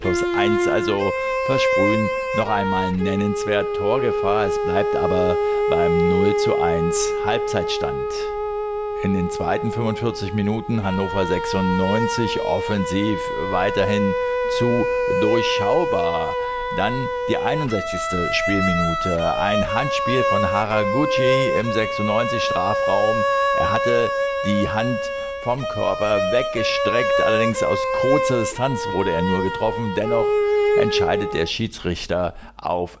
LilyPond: \new Staff \with { instrumentName = "violin" } { \time 4/4 \tempo 4 = 61 f'4 c''4. ais'8 gis'4~ | gis'1~ | gis'2. ais'4~ | ais'4 b'2.~ |
b'2 e''4. dis''8 | cis''4 c''4 cis''2~ | cis''2 dis''4 cis''4 | c''4 ais'4. gis'4. | }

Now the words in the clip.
plus 1. Also versprühen noch einmal nennenswert Torgefahr. Es bleibt aber beim 0 zu 1 Halbzeitstand. In den zweiten 45 Minuten Hannover 96 offensiv weiterhin zu durchschaubar. Dann die 61. Spielminute. Ein Handspiel von Haraguchi im 96 Strafraum. Er hatte die Hand vom Körper weggestreckt, allerdings aus kurzer Distanz wurde er nur getroffen. Dennoch entscheidet der Schiedsrichter auf